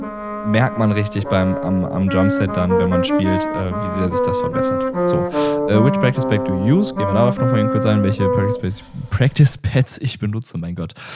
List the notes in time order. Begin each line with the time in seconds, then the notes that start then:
0.00 G#3
1.23 C#3
2.05 C#4
2.46 G#3
2.68 A#3
2.90 C4
3.07 D4
3.23 D#4
3.70 G#3
4.09 B3
4.52 C4
4.93 F3
5.31 D3
5.71 G3
6.12 C3
6.95 G3
7.35 C4
8.17 B3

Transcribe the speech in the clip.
merkt man richtig beim, am, am Drumset dann, wenn man spielt, äh, wie sehr sich das verbessert. So, uh, which Practice Pad do you use? Gehen wir darauf nochmal kurz ein, welche Practice Pads, Practice Pads ich benutze, mein Gott.